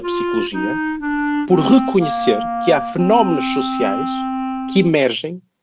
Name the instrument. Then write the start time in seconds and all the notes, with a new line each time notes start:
clarinet
0.00 F4
0.50 D#4
0.98 D4
1.47 C4
1.97 A#3
2.95 C4